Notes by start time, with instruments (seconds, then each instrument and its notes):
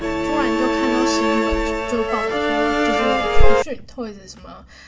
0.00 cello A3, viola E4, violin C#5 A5
1.83 viola A4
2.07 violin E5
2.29 cello D4, violin D5 F5
2.97 cello C4
3.20 cello A#3, viola G#4
3.41 violin C5